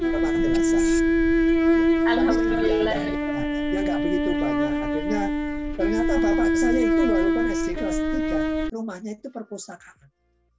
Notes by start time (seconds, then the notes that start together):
0.00 E4
2.91 D4
5.78 E4
7.75 D#4